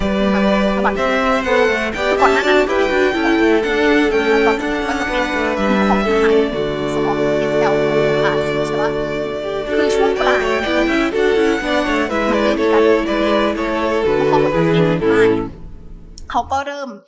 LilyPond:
<<
  \new Staff \with { instrumentName = "violin" } { \time 4/4 \tempo 4 = 124 d''2 e''4 fis''4 | g''8 a''4 g''2 fis''8~ | fis''8 g''4 fis''2 e''8~ | e''4 d''2.~ |
d''1~ | d''4 g''2 fis''4~ | fis''4 e''8 d''8 cis''4 d''4 | cis''4 b'2 a'4 | }
  \new Staff \with { instrumentName = "violin" } { \time 4/4 b'2 c''2 | d''8 e''8 d''8 b'4 a'4.~ | a'2~ a'8 b'4.~ | b'8 a'4 fis'2~ fis'8~ |
fis'2.~ fis'8 g'8 | a'4 d''8 cis''8 d''8 e''8 a'4 | d''8 cis''8 b'4 a'4 b'4 | a'2 gis'4 e'4 | }
  \new Staff \with { instrumentName = "viola" } { \time 4/4 g'2. a'4 | g'4 fis'8 g'8 fis'8 e'4 d'8~ | d'8 a4 d'2~ d'8~ | d'8 cis'4 a2~ a8~ |
a1 | fis'2 e'4 fis'8 e'8 | d'4 e'2.~ | e'4 fis'4 e'8 d'8 cis'4 | }
  \new Staff \with { instrumentName = "cello" } { \time 4/4 g2 c'4 b8 a8 | b8 cis'8 d'8 e'8 d'8 cis'8 a8 d'8~ | d'8 cis'4 d'8 cis'8 b8 a8 g8~ | g8 a4 d2~ d8~ |
d1 | d'8 cis'8 b8 a8 b8 cis'8 d'8 cis'8 | b8 a8 gis4 a4 gis4 | a4 d4 e4 a,4 | }
>>